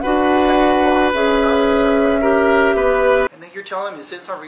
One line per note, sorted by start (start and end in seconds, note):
0.00 1.13 D4
0.00 1.12 F#4
0.00 2.20 B4
0.00 1.09 F#5
1.13 2.75 C#4
1.13 2.21 G#4
1.13 3.27 E5
2.21 3.27 G4
2.21 2.75 A#4
2.75 3.27 B3
2.75 3.27 B4